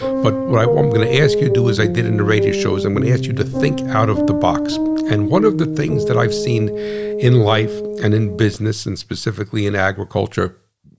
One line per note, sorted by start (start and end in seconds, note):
0.01 0.59 C4
0.62 1.19 A#3
1.19 1.47 G#3
1.47 1.76 G3
1.78 2.35 F3
2.35 2.93 G3
2.93 3.52 C3
3.53 4.12 C4
4.14 4.71 D4
4.71 5.29 D#4
5.29 5.88 D#3
5.88 8.53 G#3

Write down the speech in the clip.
But what I, am going to ask you to do, as I did in the radio shows, I'm going to ask you to think out of the box. And one of the things that I've seen in life and in business, and specifically in agriculture,